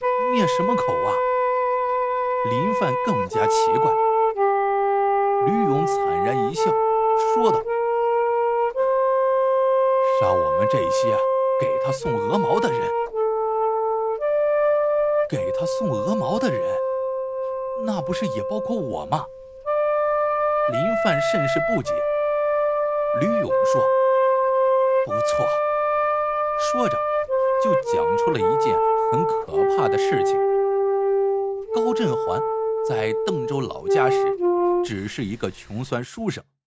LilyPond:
\new Staff \with { instrumentName = "saxophone" } { \time 4/4 \tempo 4 = 55 b'2. a'4 | g'2 a'4 ais'4 | c''2. ais'4 | a'4 d''4 c''2~ |
c''2 d''4 e''4 | d''4. c''4. d''4~ | d''4 c''8 ais'8 a'4 g'4~ | g'4 a'2 g'8 f'8 | }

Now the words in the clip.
灭什么口啊？”林范更加奇怪。吕勇惨然一笑，说道：“杀我们这些给他送鹅毛的人，给他送鹅毛的人，那不是也包括我吗？”林范甚是不解。吕勇说：“不错。”说着，就讲出了一件很可怕的事情。高振环在邓州老家时。只是一个穷酸书生，